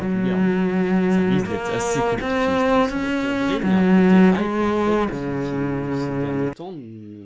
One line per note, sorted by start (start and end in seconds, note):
0.00 1.45 F#3
1.45 2.18 A#3
2.21 2.89 C4
2.89 3.61 C#4
3.62 4.35 F#3
4.36 5.08 G#3
5.10 6.53 C#3